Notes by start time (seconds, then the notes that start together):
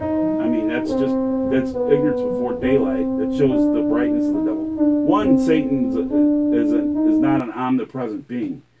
0.00 D#4
0.88 C4
1.73 B3
2.62 C4
3.49 D4
4.33 D#4
4.77 D4
5.23 C4
6.10 D4
6.94 D#4